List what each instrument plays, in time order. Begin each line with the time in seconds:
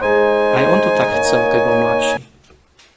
0.00 tuba G#3, trombone D#4, horn C5, trumpet G#5
1.09 tuba A#3, horn C#5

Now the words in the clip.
Aj on to tak chcel, keď bol mladší.